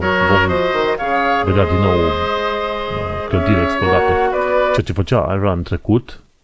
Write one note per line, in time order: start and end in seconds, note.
0.00 0.48 F#3
0.00 0.98 F#4
0.00 0.48 A#4
0.00 0.47 C#5
0.47 0.73 F3
0.47 0.97 C5
0.47 0.96 D#5
0.73 0.97 D#3
0.97 1.45 C#3
0.97 3.78 G#4
0.97 1.45 C#5
0.97 1.46 F5
1.45 3.29 G#3
1.45 3.30 C5
1.45 3.30 D#5
3.30 3.80 C#4
3.30 4.30 C#5
3.30 3.79 E5
3.78 4.32 A#3
3.78 4.77 F#4
3.78 4.33 F#5
4.31 4.78 B3
4.31 4.78 B4
4.31 4.78 D5